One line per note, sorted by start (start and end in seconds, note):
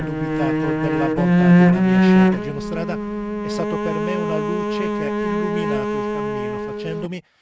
0.00 1.16 D#3
1.16 1.73 F3
1.73 2.32 F#3
2.34 7.05 G#3